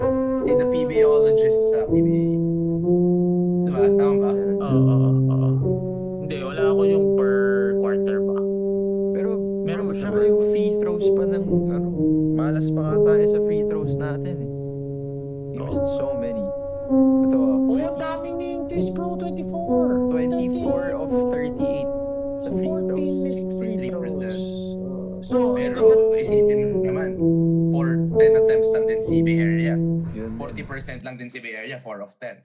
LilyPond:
\new Staff \with { instrumentName = "tuba" } { \time 4/4 \tempo 4 = 64 c'8 b8 a4 e4 f4 | g4 c4 fis4 g4~ | g2~ g8. gis4 g16~ | g16 f8 dis4 gis4 cis4~ cis16~ |
cis8. cis'4~ cis'16 c'4 cis'4 | fis4 b4 cis'8 b8 cis'4 | fis2. b8 a8 | gis8 fis8 e4 a4 e4 | }